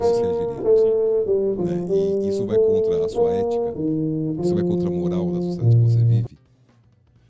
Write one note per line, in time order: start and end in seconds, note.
0.00 0.62 A#3
0.63 1.26 A3
1.26 1.57 G3
1.58 1.88 F3
1.88 2.49 G3
2.49 3.12 A3
3.14 3.75 A#3
3.75 4.37 D#3
4.38 5.61 F3
5.61 6.23 A#2